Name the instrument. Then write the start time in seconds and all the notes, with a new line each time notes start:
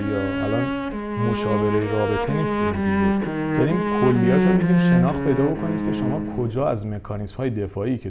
cello
0.00 C#4
0.91 G#3
1.82 A#3
2.28 G#3
2.74 G3
3.25 D#3
3.68 G#3
4.14 F#3
4.62 F3
5.10 C#3
5.54 G#2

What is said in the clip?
یا الان مشاوره رابطه نیست این اپیزود. داریم کلیات رو میگیم شناخت پیدا بکنید که شما کجا از مکانیزم های دفاعی که